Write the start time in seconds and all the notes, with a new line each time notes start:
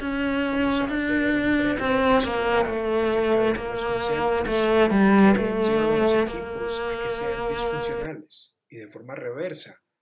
0.00 C#4
0.88 D4
1.79 C4
2.23 A#3
2.65 A3
3.56 A#3
4.46 A3
4.90 G3
5.37 A3
6.26 A#3